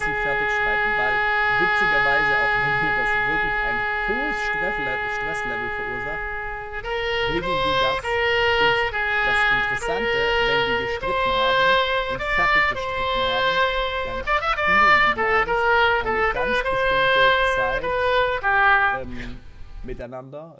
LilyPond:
\new Staff \with { instrumentName = "oboe" } { \time 4/4 \tempo 4 = 101 gis'1~ | gis'1~ | gis'2.~ gis'8 ais'8~ | ais'8 c''4 ais'4. gis'4~ |
gis'8 ais'2 c''4.~ | c''8 d''4 c''2~ c''8 | d''16 e''16 d''4 a'8 ais'4 a'8 b'8 | c''2 b'4 g'4 | }